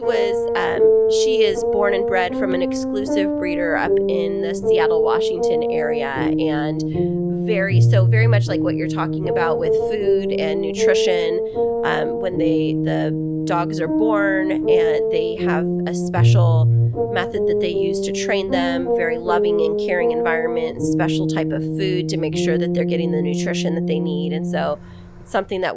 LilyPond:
\new Staff \with { instrumentName = "tuba" } { \time 4/4 \tempo 4 = 78 ais4 a4 ais4 c'4 | d'4 g4 a4 ais4 | dis4 f4 ais,4 dis4 | ais8 a16 ais16 g4 a4 ais4 |
dis2 dis'4 a4 | f4 ais,4 ais8 gis8 g4 | c'8 ais8 gis4 ais4 dis4~ | dis4 f2. | }